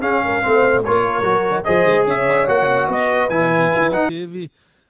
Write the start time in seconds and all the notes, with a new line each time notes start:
0.00 C#4 G#4 F5
0.24 A#4
0.41 A3 C4 C5
0.84 A#3 F4 A#4 C#5
1.21 F#3 F#4
1.64 F3 G#4 C5 D#5
1.86 G#3
2.05 C#4 C#5 E5
2.47 A#3 F#4 F#5
2.88 B3 B4 D#5
3.29 E3 E4 G#5
3.74 E4
3.92 D#4 F#5